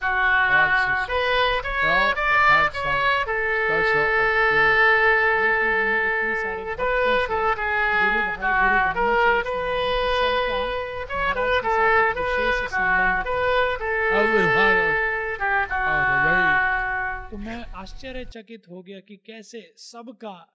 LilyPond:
\new Staff \with { instrumentName = "oboe" } { \time 4/4 \tempo 4 = 111 fis'2 b'4 cis''4 | d''4 cis''4 a'2~ | a'1~ | a'8 b'4 a'8 gis'4. fis'8~ |
fis'8 ais'4 b'2~ b'8~ | b'8 cis''8 b'8 a'4 b'4 fis'8~ | fis'8 b'4 a'2~ a'8~ | a'8 g'8 fis'2. | }